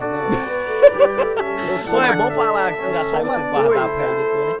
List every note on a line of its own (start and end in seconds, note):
0.00 0.23 D4
0.00 0.90 F#4
0.00 0.46 A4
0.00 1.37 D5
0.24 0.46 C4
0.46 0.67 B3
0.46 1.36 B4
0.67 0.90 A3
0.93 1.17 G3
0.93 1.39 G4
1.18 1.36 A3
1.36 1.59 G3
1.36 1.85 C#4
1.36 3.43 A4
1.36 1.84 E5
1.61 1.84 F#3
1.85 2.06 E3
1.85 2.77 D4
1.85 2.29 F#5
2.06 2.30 D3
2.29 3.22 A3
2.29 3.22 E5
2.79 3.24 C#4
3.22 3.68 B3
3.22 3.68 D4
3.22 3.68 D5
3.51 3.67 G#4
3.67 4.59 A3
3.67 4.59 E4
3.67 4.59 A4
3.67 4.59 C5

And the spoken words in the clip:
lá, não. Eu sou Só é uma, bom falar que eu já sou saiu uma vocês guardar coisa. pra aí depois, né?